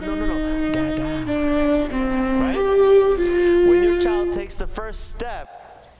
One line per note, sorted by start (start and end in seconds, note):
0.00 1.26 D#4
1.26 1.90 D4
1.90 2.54 C4
2.54 3.17 G4
3.17 4.44 F4